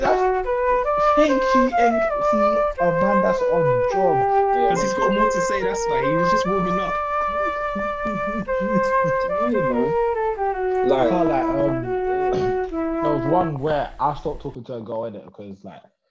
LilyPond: \new Staff \with { instrumentName = "flute" } { \time 4/4 \tempo 4 = 142 fis'4 b'4 d''4 c''4 | f''8 e''8 d''4. c''4. | b'4~ b'16 g'2 c''8.~ | c''4~ c''16 ais'4 c''4 d''8.~ |
d''1 | c''2 d''8 c''8 ais'4 | a'8 g'8 fis'4 e'2 | fis'2 e'2 | }